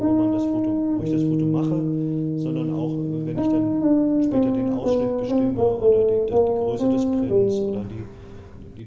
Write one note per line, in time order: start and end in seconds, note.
0.00 0.99 D#4
0.99 3.34 D#3
3.36 3.81 D#4
3.81 4.31 D4
4.31 4.81 C4
4.83 5.29 B3
5.29 5.53 C4
5.57 5.80 A#3
5.80 6.29 A3
6.31 6.79 A#3
6.79 7.28 C4
7.29 7.78 G3